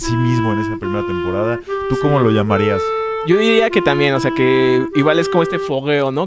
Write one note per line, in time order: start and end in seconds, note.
0.01 0.80 E4
0.80 1.62 F4
1.67 2.46 G4
2.46 3.28 A4
3.29 3.68 G4
3.68 4.09 F4
4.10 4.90 E4
4.90 5.72 G4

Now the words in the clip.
sí mismo en esa primera temporada. ¿Tú Sí. cómo lo llamarías? Yo diría que también, o sea, que igual es como este fogueo, ¿no?